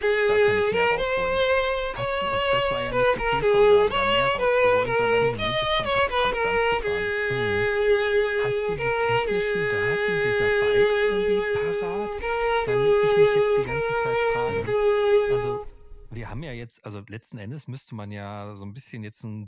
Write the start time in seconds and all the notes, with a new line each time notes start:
0.01 G#4
0.73 A#4
0.97 C5
1.95 C#5
2.91 B4
3.18 A#4
3.41 G#4
3.90 C#5
4.38 B4
4.85 A#4
5.38 D#5
5.84 C#5
6.09 B4
6.33 A#4
6.82 G#4
8.78 A#4
9.26 G#4
12.21 A#4
12.67 G#4
13.66 A#4
14.66 G#4